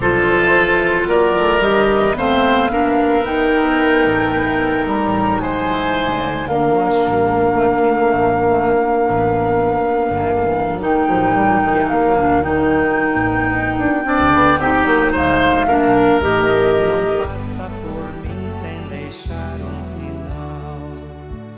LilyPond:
<<
  \new Staff \with { instrumentName = "flute" } { \time 4/4 \tempo 4 = 111 c''2 d''4 dis''4 | f''2 g''2~ | g''4 ais''4 gis''2 | f''1~ |
f''1 | g''2 f''4 g''4~ | g''1 | f''2 dis''2 | }
  \new Staff \with { instrumentName = "oboe" } { \time 4/4 a'2 ais'2 | c''4 ais'2.~ | ais'2 c''2 | ais'1~ |
ais'1~ | ais'1~ | ais'2 d''4 g'4 | c''4 ais'2. | }
  \new Staff \with { instrumentName = "clarinet" } { \time 4/4 f'2. g'4 | c'4 d'4 dis'2~ | dis'1 | d'1~ |
d'1 | dis'2~ dis'8 d'8 dis'4~ | dis'2 d'4 dis'4~ | dis'4 d'4 g'2 | }
  \new Staff \with { instrumentName = "bassoon" } { \time 4/4 f2 ais8 a8 g4 | a4 ais4 dis2~ | dis4 g4 gis2 | ais1~ |
ais1 | dis8 f8 g8 dis8 ais4 dis4~ | dis4 dis'8 d'8 c'8 b8 c'8 ais8 | gis4 ais4 dis2 | }
>>